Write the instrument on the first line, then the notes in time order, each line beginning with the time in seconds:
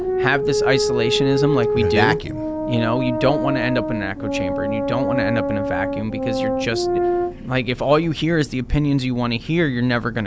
horn
0.00 F#4
0.30 G#4
2.23 D#4
4.14 C#4
6.08 C4
6.69 F4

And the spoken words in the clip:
have this isolationism, like we A do, vacuum. You know, you don't want to end up in an echo chamber, and you don't want to end up in a vacuum because you're just like if all you hear is the opinions you want to hear, you're never going